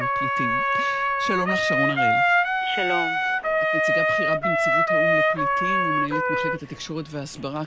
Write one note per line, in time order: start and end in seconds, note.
0.00 1.45 C#5
1.45 1.94 D#5
1.96 2.44 F5
2.44 3.42 F#5
3.43 4.40 D#5
4.42 4.86 E5
4.86 5.35 D#5
5.36 6.09 C#5
6.10 6.59 B4